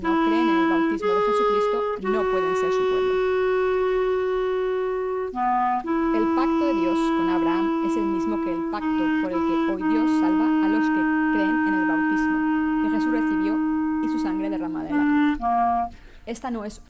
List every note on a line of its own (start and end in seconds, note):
0.02 0.99 E4
0.99 1.98 G#4
2.02 5.32 F#4
5.32 5.82 B3
5.83 8.77 E4
8.77 9.27 D#4
9.29 9.76 E4
9.76 14.85 D#4
14.87 15.37 D4
15.39 15.88 A#3